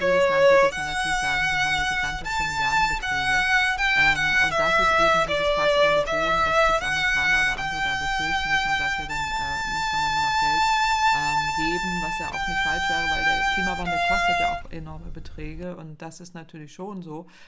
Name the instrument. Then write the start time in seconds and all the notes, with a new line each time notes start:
violin
0.00 C#5
0.71 F#5
2.23 A5
3.02 F#5
3.77 G5
4.15 F#5
4.51 E5
5.28 D5
6.06 E5
6.80 F#5
7.57 G5
9.09 A5
12.33 G5
13.85 F5